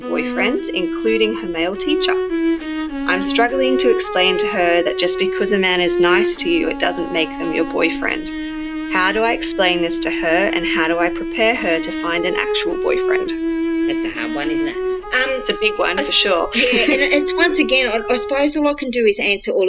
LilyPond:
\new Staff \with { instrumentName = "viola" } { \time 4/4 \tempo 4 = 104 b4 e'2 fis'4 | e'8 dis'8 cis'4 fis'4 gis'4 | fis'2 f'4 cis'4~ | cis'2 dis'2 |
e'1 | dis'4 gis'4 fis'4 e'4~ | e'8 dis'8 e'8 fis'8 gis'2~ | gis'4 fis'2 gis'4 | }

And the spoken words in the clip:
boyfriend, including her male teacher. I'm struggling to explain to her that just because a man is nice to you, it doesn't make them your boyfriend. How do I explain this to her and how do I prepare her to find an actual boyfriend? That's a hard one, isn't it? Um, it's a big one for sure. yeah, and it's once again, I, I, suppose all I can do is answer all